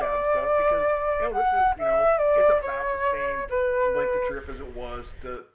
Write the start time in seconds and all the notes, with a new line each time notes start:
0.00 D5
1.31 F#5
1.79 E5
2.18 D5
2.61 C#5
3.49 B4